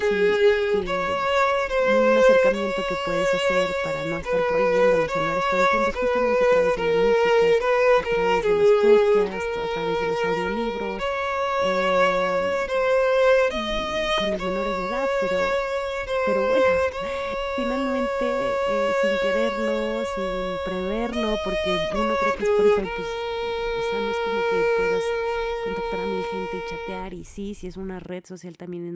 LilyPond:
\new Staff \with { instrumentName = "violin" } { \time 4/4 \tempo 4 = 71 gis'4 cis''4 c''4 cis''4~ | cis''4 b'4 cis''4 b'4 | ais'4 b'8 ais'8 gis'4 ais'4~ | ais'4 cis''2 c''4 |
dis''4 cis''2 c''4 | cis''1~ | cis''4 dis''4 cis''8 gis'8 ais'4~ | ais'1 | }